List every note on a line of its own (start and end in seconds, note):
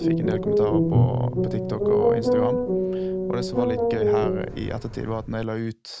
0.00 0.22 E3
0.24 0.44 F#3
0.44 0.66 G#3
0.70 0.92 E3
0.93 1.35 B2
1.35 1.79 F#3
1.79 2.00 G#3
2.00 2.22 A#3
2.24 2.66 B3
2.66 3.54 F#3
3.54 3.76 B3
3.77 3.98 A#3
3.98 4.21 G#3
4.22 4.44 F#3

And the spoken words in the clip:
Fikk en del kommentarer på, på TikTok og Instagram. Og det som var litt gøy her i ettertid, var at når jeg la ut